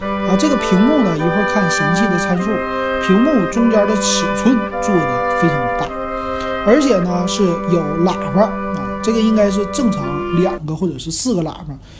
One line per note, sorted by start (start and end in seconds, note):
0.00 0.57 G3
0.00 10.00 G4
0.00 1.18 B4
0.00 1.18 D5
0.57 1.16 A3
1.17 1.75 B3
1.17 2.36 D5
1.17 2.35 G5
1.76 2.35 G3
2.35 3.52 C4
2.35 3.54 C5
2.35 3.52 D#5
3.52 4.69 G3
3.52 4.70 B4
3.52 4.70 D5
4.69 5.86 B3
4.69 5.88 D5
4.69 5.87 F5
5.86 7.04 C4
5.86 7.06 C5
5.86 7.05 D#5
7.06 10.58 G3
7.06 10.58 B4
7.06 10.58 D5
10.00 10.58 F4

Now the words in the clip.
啊，这个屏幕呢，一会儿看详细的参数，屏幕中间的尺寸做的非常的大，而且呢是有喇叭啊，这个应该是正常两个或者是四个喇叭，